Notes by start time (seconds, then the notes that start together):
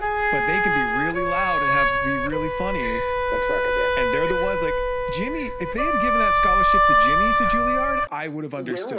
0.00 G#4
1.14 C#5
2.31 B4
5.76 D5